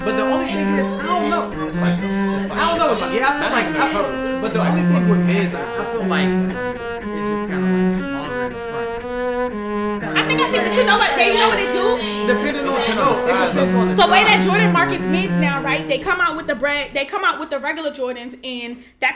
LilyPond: \new Staff \with { instrumentName = "cello" } { \time 4/4 \tempo 4 = 120 c'4 g4 gis4 dis8 f8 | g4 gis8 ais8 c'8 d'8 dis'4 | c'4 f2 ais4 | fis4 b8 ais8 gis4 fis4 |
cis'8 b8 ais4 b4 gis4 | dis4 gis4 ais4 b4 | gis4 ais4 b4 fis4 | gis8 fis8 f8 cis8 fis8 f8 dis4 | }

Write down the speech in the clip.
But the only They thing just is, I don't know. just It's like with a- it's like I don't know. Yeah, I feel Not like even a I feel, but It's the like only thing with mids, I, inch, I if feel like that much of a difference. it's just kind of like longer in the front. It's kind I think I see, but you know what? They know what it do. Depending on, Depending on the it size depends on the So way that. Jordan markets mids now, right? They come out with the bread, they come out with the regular Jordans in that